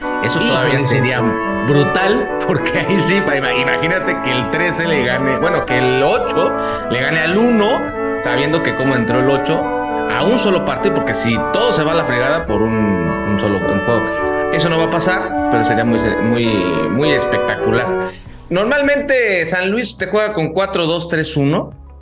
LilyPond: <<
  \new Staff \with { instrumentName = "flute" } { \time 4/4 \tempo 4 = 106 b'2 cis''4 d''8 cis''8 | b'4 a'8 fis'8 gis'4 a'4~ | a'4 d''4 fis''4 cis''8 d''8 | e''1 |
fis''2 e''2 | d''2 cis''2 | d''2 cis''4 fis''4 | b'4 cis''4 d''4 cis''4 | }
  \new Staff \with { instrumentName = "oboe" } { \time 4/4 fis'4. gis'8 a'2~ | a'8 gis'8 a'4 e'2~ | e'4 a'8 g'8 fis'4 e'4~ | e'8 fis'8 gis'4 a'2~ |
a'4 b'2 a'8 g'8 | fis'4 gis'4 a'2~ | a'2. fis'4 | gis'4 ais'4 b'4. ais'8 | }
  \new Staff \with { instrumentName = "saxophone" } { \time 4/4 d'2 e'4 fis'4~ | fis'8 e'16 d'16 e'8 d'16 cis'16 b4 cis'4~ | cis'8 b8 a4 d'4 cis'4 | b4. cis'16 d'16 cis'8 d'8 e'8 cis'8 |
d'2. cis'4 | d'2 e'2 | d'8 e'8 fis'4 e'4 d'4 | e'8. b16 e'4 fis'4 g'8 fis'8 | }
  \new Staff \with { instrumentName = "bassoon" } { \time 4/4 b,4 b4 a8 g8 fis8 e8 | d8 b,8 cis8 d8 e4 a,4 | a8 g8 fis8 e8 d4 a4 | gis4 e4 a8 b8 cis'8 a8 |
d'8 cis'8 b8 a8 g4 a4 | d4 b4 a4 g4 | fis4 d4 a4 d'4~ | d'4 cis'4 b4 e8 fis8 | }
>>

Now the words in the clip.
Eso Híjole, todavía sería eso. brutal, porque ahí sí, imagínate que el 13 le gane, bueno, que el 8 le gane al 1, sabiendo que como entró el 8, a un solo partido, porque si todo se va a la fregada por un, un solo un juego. Eso no va a pasar, pero sería muy, muy, muy espectacular. Normalmente San Luis te juega con 4-2-3-1